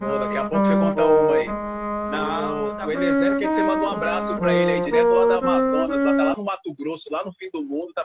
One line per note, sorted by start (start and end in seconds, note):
0.00 0.49 G#3
0.52 0.94 G3
0.94 1.43 D#3
1.46 2.92 G#3
2.92 3.41 C#4
3.42 3.90 D#4
3.90 4.39 G#3
4.39 4.88 F3
4.90 5.39 A#3
5.39 5.86 C4
5.86 6.34 C#4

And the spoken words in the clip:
Ô, daqui a pouco você conta uma aí. Não, o, não o Eliezer quer que você manda um abraço para ele aí, direto lá da Amazonas, lá tá lá no Mato Grosso, lá no fim do mundo, tá